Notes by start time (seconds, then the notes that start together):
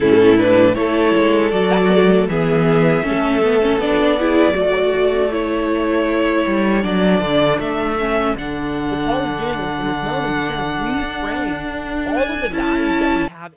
0.00 A2 C#4 E4 A4
0.37 D4 B4
0.75 A3 E4 A4 C#5
1.16 G#3
1.50 F#3 F#4 D5
2.27 E3 B3 G#4 E5
3.02 A3 C#4 A4
3.42 B3
3.61 C#4
3.77 B3 D4 D5
4.19 E4 G#4
4.53 A3 F#4 A4
5.30 E4 C#5
6.46 G3
6.82 F#3 D4 D5
7.21 D3
7.58 A3 E5
7.99 C#4
8.35 D3 D4 F#5
10.98 D4
12.16 G#5
12.52 C#4 E4 A5